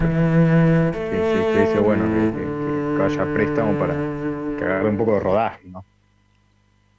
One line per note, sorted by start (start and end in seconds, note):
0.00 0.93 E3
0.93 1.86 A3
1.87 2.32 A2
2.32 5.35 D3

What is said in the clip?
Pero sí, sí, estuviese bueno que, que, que, vaya a préstamo para que agarre un poco de rodaje, ¿no?